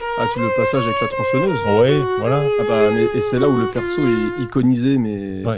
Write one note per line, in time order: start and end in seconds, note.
0.00 0.36 A#4
0.36 0.73 C5
0.73 1.11 C#5
1.11 1.47 C5
1.47 1.84 A#4
1.87 2.24 F#4
2.24 3.35 G#4
3.35 3.73 F#4
3.76 4.51 F4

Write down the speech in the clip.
Ah, tout le passage avec la tronçonneuse? Ouais, voilà. Ah bah, mais, et c'est là où le perso est iconisé, mais Ouais.